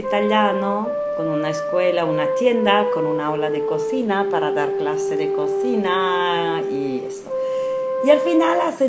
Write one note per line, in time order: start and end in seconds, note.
0.01 0.82 C5
0.83 2.04 D5
2.04 2.43 C5
2.43 3.24 B4
3.25 4.05 A4
4.05 7.27 G4
7.27 8.69 C5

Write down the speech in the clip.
italiano con una escuela, una tienda, con una aula de cocina para dar clase de cocina y esto. Y al final, hace